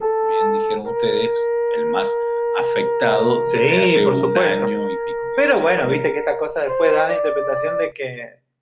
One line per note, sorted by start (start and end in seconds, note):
0.00 0.84 A4
0.84 6.66 A#4
6.66 7.07 C5
7.08 7.91 D5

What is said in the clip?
bien dijeron ustedes, el más afectado Sí, desde hace por un supuesto. año y pico. Pero bueno, viste que esta cosa después da la interpretación de que